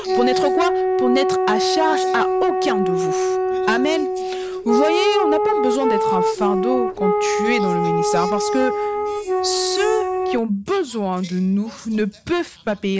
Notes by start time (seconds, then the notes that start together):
0.00 F#4
4.62 G#4
5.77 A4
6.34 F#4
6.95 G#4
9.22 F#4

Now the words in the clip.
Pour n'être quoi? Pour n'être à charge à aucun de vous. Amen. Vous voyez, on n'a pas besoin d'être un fardeau quand tu es dans le ministère, parce que ceux qui ont besoin de nous ne peuvent pas payer.